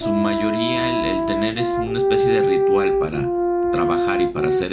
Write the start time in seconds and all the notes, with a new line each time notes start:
0.00 E4
1.55 F4
1.86 G4
3.12 F4
4.34 F#4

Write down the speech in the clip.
su mayoría el, tener es una especie de ritual para trabajar y para hacer